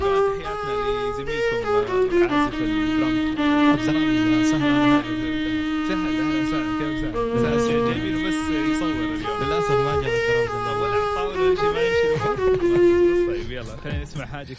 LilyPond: \new Staff \with { instrumentName = "viola" } { \time 4/4 \tempo 4 = 143 g'4 gis'2 ais'4 | gis'8 fis'8 f'8 d'8 dis'2 | d'4 dis'2 d'4 | dis'1~ |
dis'4 ais2 dis'4~ | dis'2 gis'2 | ais'4 gis'2 fis'8 gis'8 | ais'4 gis'8 fis'8 f'2 | }